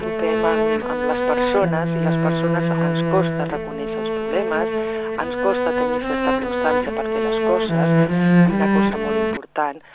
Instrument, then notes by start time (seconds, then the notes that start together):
cello
0.00 A3
0.80 B3
1.61 E3
3.53 A3
5.19 B3
6.02 C4
6.42 B3
6.85 A3
7.69 E3
8.09 F3
8.50 G3
8.93 A3